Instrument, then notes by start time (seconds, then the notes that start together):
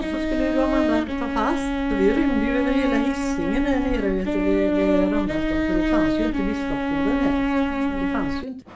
viola
0.00 D#4
1.07 C#4
4.25 D4
5.27 D#4
6.33 C#4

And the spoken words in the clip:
och så skulle ju de andra ta fast. Så vi rymde ju över hela hissingen här nere vet, vid, vid Rambergsdal för då fanns ju inte Biskopsgården här. Mm. Det fanns ju inte.